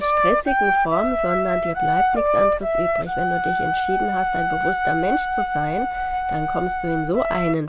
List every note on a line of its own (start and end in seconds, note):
0.00 0.43 D5
0.45 0.88 G5
0.89 1.74 E5
1.74 2.15 F#5
2.15 2.58 D5
2.61 3.04 E5
3.05 7.13 F#5
7.13 7.54 E5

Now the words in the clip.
stressigen Form, sondern dir bleibt nichts anderes übrig. Wenn du dich entschieden hast, ein bewusster Mensch zu sein, dann kommst du in so einen